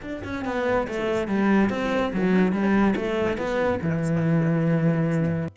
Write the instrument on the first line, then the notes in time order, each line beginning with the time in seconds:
cello
0.01 D4
0.24 C#4
0.44 B3
0.87 A3
1.27 G3
1.69 C4
2.13 F#3
2.52 G3
2.96 A3
3.37 B3
3.81 E3